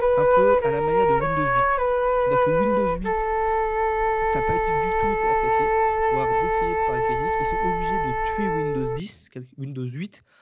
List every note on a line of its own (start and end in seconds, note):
0.00 0.60 B4
0.61 1.20 A#4
1.20 1.77 C#5
1.77 2.97 B4
3.04 9.00 A4